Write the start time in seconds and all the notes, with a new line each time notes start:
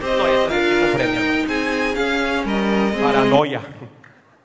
0.00 C4 G4 C5 D#5
0.48 D4 F4 A#4 F5
0.97 D#4 G5
1.46 C4 G#4 G#5
1.93 C#4 F5
2.44 G3 A#4 D#5
2.92 G#3 C4 G#4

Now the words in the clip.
No, eso es esquizofrenia, hermano. Paranoia.